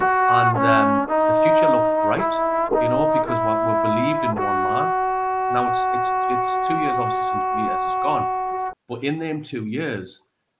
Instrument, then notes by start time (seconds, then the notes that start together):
trombone
0.00 F#4
0.55 C#4
1.08 D#4
2.17 E4
2.73 D#4
3.26 E4
4.37 F#4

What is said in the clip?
And um, the future looked bright, you know, because we, we believed in one man. Now it's it's it's two years obviously since Benitez has gone. But in them two years,